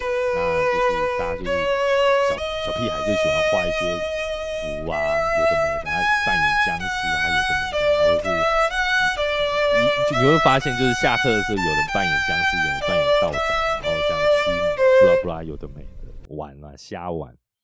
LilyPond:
\new Staff \with { instrumentName = "violin" } { \time 4/4 \tempo 4 = 126 b'2. cis''4~ | cis''4 dis''2.~ | dis''2~ dis''16 e''4.~ e''16~ | e''16 gis''2 fis''4.~ fis''16~ |
fis''16 d''4 e''4 fis''4 d''8.~ | d''4~ d''16 e''4 fis''4.~ fis''16~ | fis''16 a''8. g''2 d''4 | e''4 d''2 c''4 | }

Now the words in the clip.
那就是大家就是小小屁孩就喜欢画一些符啊，有的没的，扮演僵尸啊，有的没的，或是。一就你会发现，就是下课的时候，有人扮演僵尸，有人扮演道长，然后这样驱魔，不拉不拉，有的没的玩啊，瞎玩。